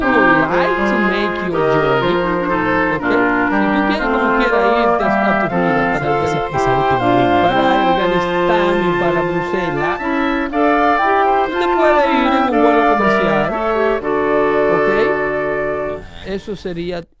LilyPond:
<<
  \new Staff \with { instrumentName = "flute" } { \time 4/4 \tempo 4 = 120 c''2. dis''4 | c''2 ais'2 | c''4 d''4 e''4 f''4~ | f''4 g''4 f''4 g''4 |
a''1~ | a''4 f''4 g''4 a''4~ | a''8 g''8 f''4 e''2 | d''1 | }
  \new Staff \with { instrumentName = "oboe" } { \time 4/4 g'4 gis'2 ais'4~ | ais'4 a'4 f'4 g'4 | f'2 g'4 a'4 | c''1~ |
c''2.~ c''8 d''8 | e''4 d''4. c''4 d''8 | e''4 d''2 cis''4 | a'1 | }
  \new Staff \with { instrumentName = "clarinet" } { \time 4/4 dis'4 f'2 g'4 | f'8 dis'16 d'16 dis'4 d'2 | c'4 ais2 c'4 | a'4 g'4 f'4 e'4 |
f'1 | e'4 a'4 g'4 f'4 | e'4 a'4 ais'4 a'8 g'8 | fis'1 | }
  \new Staff \with { instrumentName = "bassoon" } { \time 4/4 c4 f8 g8 gis4 dis4 | f2 ais,4 g4 | a4 ais4 g4 f4 | f'4 e'4 d'4 c'4 |
f2. f'4 | cis'4 d'4 e'4 f'4 | cis'4 d'4 g4 a4 | d1 | }
>>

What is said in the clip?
would like to make your journey, Ujú. ok, si tú quieres como quiera irte a, tu gira para esa, esa, Afganistán, esa última línea. para ¿verdad? Afganistán Sí, y sí. para Bruselas, tú te puedes ir en un vuelo comercial, ¿ok? Ajá. Eso sería,